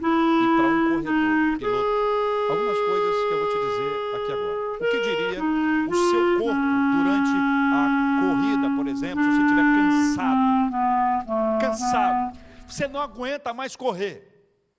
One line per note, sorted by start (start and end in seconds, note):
0.00 1.03 E4
1.03 1.56 D#4
1.60 4.79 G#4
4.79 5.33 A#4
5.36 5.88 D#4
5.88 6.41 F4
6.43 9.11 C#4
9.13 10.18 D4
10.18 10.69 C4
10.69 11.23 B3
11.25 11.77 A3
11.77 12.30 B3